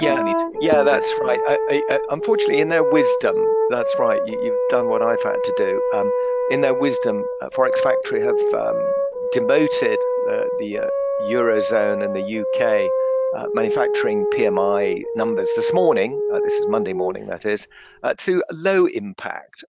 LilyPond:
\new Staff \with { instrumentName = "horn" } { \time 4/4 \tempo 4 = 112 e'4 a'2. | gis'4 b'4 a'4 cis''4 | b'1~ | b'2 c''4 gis'4 |
cis''4 b'2. | cis''2. c''4~ | c''4 gis'2. | ais'2 gis'4. fis'8 | }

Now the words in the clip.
yeah, yeah, that's right. I, I, unfortunately, in their wisdom, that's right. You, have done what I've had to do. Um, in their wisdom, uh, Forex Factory have um, demoted uh, the uh, eurozone and the UK uh, manufacturing PMI numbers this morning. this is Monday morning, that is, to low impact.